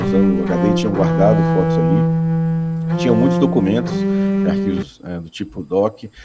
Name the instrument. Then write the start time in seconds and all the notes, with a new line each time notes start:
double bass
0.00 G3
0.48 F3
0.97 E3
2.90 F3
3.89 G3